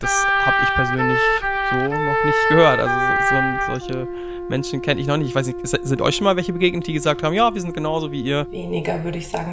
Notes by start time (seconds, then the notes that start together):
0.03 G4
0.97 A4
1.40 G4
1.90 A4
2.84 G4
3.79 F4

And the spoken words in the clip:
Das habe ich persönlich so noch nicht gehört. Also so, so solche Menschen kenne ich noch nicht. Ich weiß nicht, sind euch schon mal welche begegnet, die gesagt haben, ja, wir sind genauso wie ihr? Weniger, würde ich sagen.